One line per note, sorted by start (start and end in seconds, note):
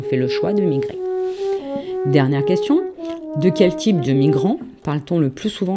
0.00 0.91 G#4
0.91 1.36 F#4
1.36 1.59 G4
1.59 1.82 C#4
1.82 2.26 F#4
2.26 2.69 G#4
2.69 2.92 F#4
2.97 3.18 E4
3.18 3.87 D#4
3.88 4.07 F4
4.07 4.53 G4